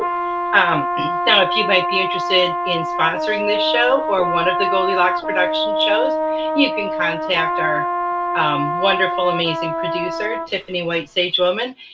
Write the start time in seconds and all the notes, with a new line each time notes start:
0.00 F4
3.13 D#4
4.20 F4
5.22 D#4
7.34 F4
9.44 E4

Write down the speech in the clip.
Um, now, if you might be interested in sponsoring this show or one of the Goldylocks production shows, you can contact our um, wonderful, amazing producer, Tiffany White Sage Woman,